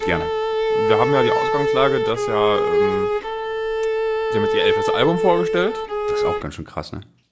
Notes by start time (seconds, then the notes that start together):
0.00 A4
2.14 G#4
3.22 A4
5.87 G#4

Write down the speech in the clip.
gerne. Wir haben ja die Ausgangslage, dass ja. Ähm, sie haben jetzt ihr elftes Album vorgestellt. Das ist auch ganz schön krass, ne?